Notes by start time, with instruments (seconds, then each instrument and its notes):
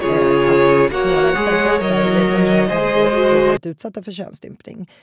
0.00 cello C#3, viola F4, violin G#4 C#5
0.90 cello A#3, viola F#4, violin C#5 F#5
1.34 cello G#3, viola G#4
1.78 cello F#3, viola A#4, violin D#5
2.68 cello G#3, viola G#4, violin C5
3.12 viola F#4